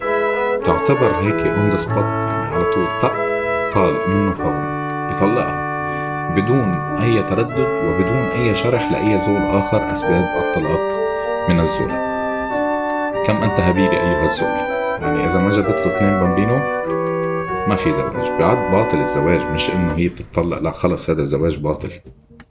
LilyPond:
<<
  \new Staff \with { instrumentName = "trumpet" } { \time 4/4 \tempo 4 = 96 e''4 cis''4 b'4 a'4 | cis''4 e''4 cis''4 d''4~ | d''1 | e''2 fis''2 |
g''4 ais''2 a''4~ | a''4 ais''4 a''4 g''4 | fis''4 e''4 d''4 cis''4~ | cis''4 b'2. | }
  \new Staff \with { instrumentName = "horn" } { \time 4/4 b'4 a'4 gis'4 e'4 | a'4 b'4 a'2~ | a'1~ | a'1 |
ais'8 c''8 d''2 dis''4 | d''2 c''4 b'4 | a'8 b'8 cis''4 b'2 | ais'4 fis'2. | }
  \new Staff \with { instrumentName = "trombone" } { \time 4/4 e'8 b8 cis'8 d'8 e'4 cis'4 | e'2. fis'4~ | fis'1 | cis'2 d'2~ |
d'4 g'2. | fis'4 g'8 fis'8 e'4 d'8 e'8 | fis'4 g'8 fis'4. g'4 | fis'8 e'8 d'2. | }
  \new Staff \with { instrumentName = "tuba" } { \time 4/4 gis4 a4 e4 a,4 | a4 gis4 a4 d4~ | d2. d'4 | a2 d'2 |
ais8 a8 g8 a8 ais8 g8 c'4 | d'4 g4 a4 b8 cis'8 | d'4 ais4 b4 e4 | fis4 b2. | }
>>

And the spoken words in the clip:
تعتبر هيك on the spot يعني على طول طق طالق منه فورا. بيطلقها. بدون أي تردد وبدون أي شرح لأي زول آخر أسباب الطلاق. من الزولة كم أنت هبيلي أيها الزول؟ يعني إذا ما جابت له اثنين bambino ما في زواج. بعد باطل الزواج مش إنه هي بتطلق لا خلص هذا الزواج باطل.